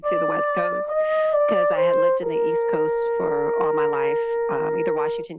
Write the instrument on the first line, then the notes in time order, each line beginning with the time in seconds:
horn
0.02 D5
0.88 D#5
1.32 D5
1.76 C5
2.22 A#4